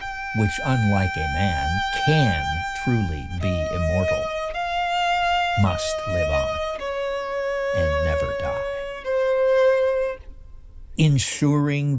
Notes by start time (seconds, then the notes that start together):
0.00 G5
3.40 D#5
4.53 F5
5.65 D#5
6.79 C#5
9.04 C5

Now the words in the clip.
which unlike a man can truly be immortal, must live on and never die ensuring